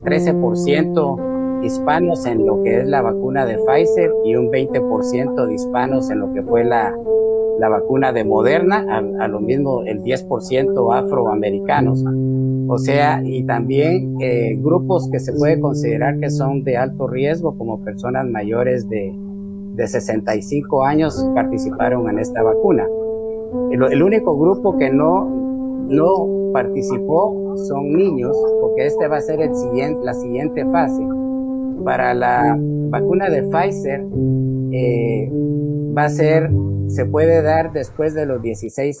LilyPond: \new Staff \with { instrumentName = "tuba" } { \time 4/4 \tempo 4 = 51 f4 c'4 g4 a4 | b4 c'8 ais8 a4 g4 | fis4 g4 c2~ | c4 d4 g2~ |
g2 c'8 b8 a4 | b4 c'4 g2 | a4 b4 c'4 fis8 d8 | g4 c4 d4 g,4 | }